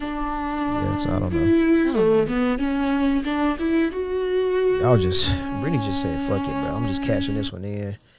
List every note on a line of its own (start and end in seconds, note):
0.00 1.30 D4
1.32 1.94 E4
1.94 2.27 A3
2.27 2.58 B3
2.58 3.23 C#4
3.24 3.57 D4
3.59 3.91 E4
3.91 5.22 F#4
5.23 7.50 C#4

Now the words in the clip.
Yeah, so I don't know. I don't know. Y'all just Brittany just said fuck it, bro. I'm just cashing this one in.